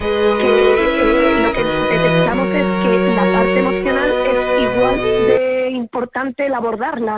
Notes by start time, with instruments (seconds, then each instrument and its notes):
0.00 cello G#3, viola G#4, violin B4 D#5
0.38 viola F#4
0.75 cello C#4, viola E4, violin E5
1.18 violin A#4
1.52 cello D#3, viola F#4, violin B4 D#5
1.91 cello E3
2.30 cello F#3, violin A#4 C#5
3.83 cello B3, violin B4 D#5
4.59 cello B2
5.02 violin A4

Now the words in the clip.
que eh, lo que detectamos es que la parte emocional es igual de importante el abordarla,